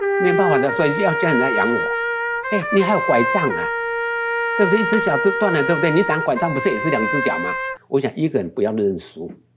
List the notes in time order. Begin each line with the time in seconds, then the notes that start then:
0.00 G4
0.67 A#4
2.43 C5
2.61 D5
2.79 C5
3.49 A#4
6.35 C5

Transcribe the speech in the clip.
没有办法的，所以要叫人家养我。哎，你还有拐杖啊，对不对？一只脚都断了，对不对？你打拐杖不是也是两只脚吗？我想一个人不要认输，